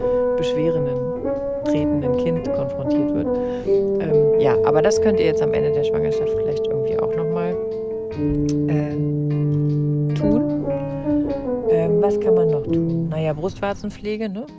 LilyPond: \new Staff \with { instrumentName = "tuba" } { \time 4/4 \tempo 4 = 147 b2. cis'4 | d'4 b4 cis'4 d'4 | b4 g4 a2~ | a1~ |
a1 | d1~ | d4 d'4 cis'4 d'8 cis'8 | b8 a8 gis4 a4 e4 | }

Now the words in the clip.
beschwerenden, tretenden Kind konfrontiert wird. Ähm, ja, aber das könnt ihr jetzt am Ende der Schwangerschaft vielleicht irgendwie auch nochmal äh, tun. Ähm, was kann man noch tun? Naja, Brustwarzenpflege, ne?